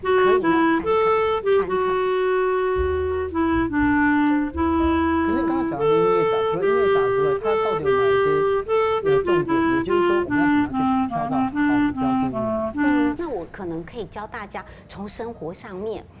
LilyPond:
\new Staff \with { instrumentName = "clarinet" } { \time 4/4 \tempo 4 = 146 fis'4 e'4 a'4. g'8 | fis'1 | e'4 d'2 e'4~ | e'2 a'2 |
g'2 a'4 g'4~ | g'4 a'4 g'8 f'8 e'4 | f'4 d'4 c'4 ais8 c'8 | d'4 c'4 a4 d'4 | }